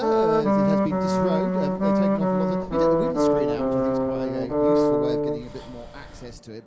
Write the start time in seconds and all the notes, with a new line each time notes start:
0.00 A3
0.43 G3
0.89 F#3
1.78 G3
2.19 F#3
2.69 E3
3.13 D3
3.56 C3
4.48 D3